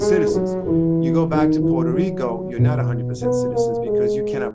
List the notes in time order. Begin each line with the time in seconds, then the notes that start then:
0.00 G#3
0.33 F#3
0.66 E3
1.32 D#3
1.61 E3
1.91 F#3
2.58 B2
3.21 B3
3.53 A#3
3.85 G#3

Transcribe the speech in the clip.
citizens. You go back to Puerto Rico, you're not 100% citizens because you cannot